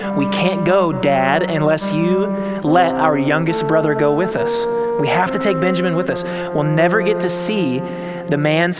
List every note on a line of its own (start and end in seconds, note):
0.00 0.87 G3
0.90 1.77 F#3
1.79 2.63 G3
2.63 3.46 C3
3.46 4.33 A3
4.34 5.21 A#3
5.23 6.08 C4
6.08 8.69 F3